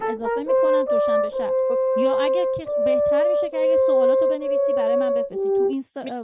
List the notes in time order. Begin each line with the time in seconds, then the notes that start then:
0.00 A4
0.23 A#4
0.46 C5
0.86 D5
1.32 C5
2.65 D5
3.52 C5
4.39 C#5
5.31 G4